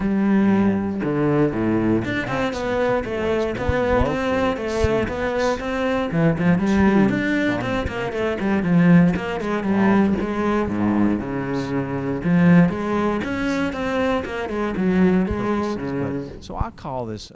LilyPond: \new Staff \with { instrumentName = "cello" } { \time 4/4 \tempo 4 = 118 g2 d4 a,4 | d'8 c'8 b4 a4 b4 | c'4 a4 b4 c'4 | e8 f8 g4 d'4 c'8 ais8 |
a8 g8 f4 ais8 gis8 g4 | gis4 gis,4 cis2 | f4 gis4 cis'4 c'4 | ais8 gis8 fis4 gis4 cis4 | }